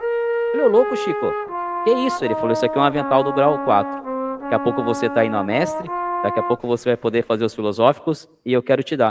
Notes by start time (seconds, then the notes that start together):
0.00 A#4
0.73 G#4
1.47 F4
2.21 D#4
2.93 C#4
4.02 C4
4.39 C#4
5.48 D#4
5.85 F4